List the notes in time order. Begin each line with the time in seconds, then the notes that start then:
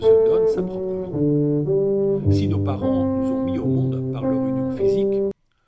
0.01 A3
0.55 F#3
1.12 D3
1.65 G3
2.24 G2
2.81 C4
3.62 C3
4.21 C4
4.78 G3